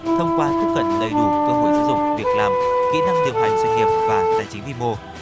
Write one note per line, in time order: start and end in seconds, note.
0.00 1.09 E4
1.09 2.20 D4
2.22 3.31 B4
3.31 4.42 A4